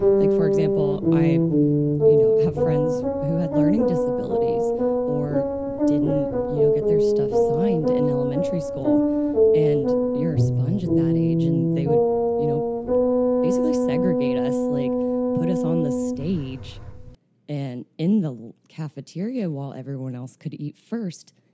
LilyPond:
\new Staff \with { instrumentName = "tuba" } { \time 4/4 \tempo 4 = 119 g2 e4 d4 | a4 b4 cis'4 d'8 b8~ | b8 ais4 b4 cis'4 d'8 | cis'8 b8 a8 gis4 ais4 b8~ |
b8 cis'4 d'4 a4 b8~ | b8 b,4 e2 ais8~ | ais4. b2~ b8~ | b1 | }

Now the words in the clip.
Like, for example, I, you know, have friends who had learning disabilities or didn't, you know, get their stuff signed in elementary school. And you're a sponge at that age, and they would, you know, basically segregate us, like put us on the stage and in the cafeteria while everyone else could eat first,